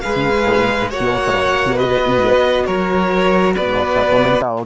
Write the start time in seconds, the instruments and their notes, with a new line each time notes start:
0.00 cello G#3, viola G#4, violin B4 F5
0.90 cello A#3, viola F#4, violin C#5 F#5
1.75 violin B4 D#5
1.81 cello B3
2.65 cello F#3, violin A#4 C#5
3.55 cello B3, violin B4 D5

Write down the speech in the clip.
CEO, el CEO, perdón, el CEO de Iger nos ha comentado